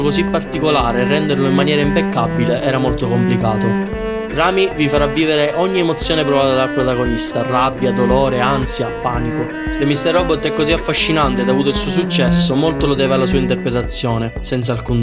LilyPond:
\new Staff \with { instrumentName = "cello" } { \time 4/4 \tempo 4 = 139 g4 c4 g4 fis4 | g4 e4 d4 fis4 | g4 a4 ais4 a4 | ais2 c'4 d'4 |
dis'4 c'4 g4 gis4 | ais4 dis4 dis'4 c'4 | a4 ais8 gis8 g4 gis8 fis8 | f4 cis4 fis2 | }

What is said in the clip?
così particolare e renderlo in maniera impeccabile era molto complicato. Rami vi farà vivere ogni emozione provata dal protagonista, rabbia, dolore, ansia, panico. Se Mr. Robot è così affascinante ed ha avuto il suo successo, molto lo deve alla sua interpretazione, senza alcun